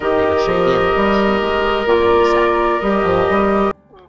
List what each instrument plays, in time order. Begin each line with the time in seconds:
0.00 bassoon D#3, clarinet G4, oboe A#4, flute D#5
0.46 bassoon F3
0.95 bassoon G3
1.41 bassoon G#3
1.85 bassoon A#3, clarinet F4, flute D5
2.79 bassoon G3, clarinet G4, flute D#5
3.04 bassoon F3
3.29 bassoon G3